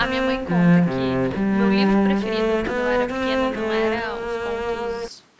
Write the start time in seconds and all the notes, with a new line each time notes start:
0.00 C4
0.48 F3
0.86 C3
1.35 G3
2.21 A3
2.67 B3
3.09 C4
3.55 A3
3.98 A#3